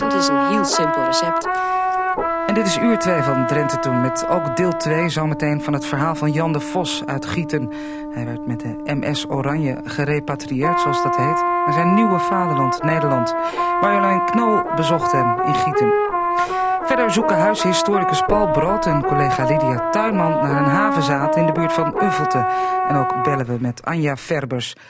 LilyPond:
\new Staff \with { instrumentName = "trombone" } { \time 4/4 \tempo 4 = 82 cis'4 e'4 fis'4 e'4~ | e'2. d'4~ | d'1~ | d'2~ d'8 f'4.~ |
f'4. e'4 f'4. | e'8 f'8 fis'8 gis'8 f'8 fis'8 e'8 dis'8 | e'8 fis'8 dis'8 e'8 fis'8 dis'8 e'8 dis'8 | cis'4 dis'8 e'8 fis'2 | }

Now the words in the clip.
Het is een heel simpel recept. En dit is uur 2 van Drenthe Toen, met ook deel 2 zometeen van het verhaal van Jan de Vos uit Gieten. Hij werd met de MS Oranje gerepatrieerd, zoals dat heet, naar zijn nieuwe vaderland, Nederland. Marjolein Knol bezocht hem in Gieten. Verder zoeken huishistoricus Paul Brood en collega Lydia Tuinman naar een havenzaad in de buurt van Uffelte. En ook bellen we met Anja Verbers.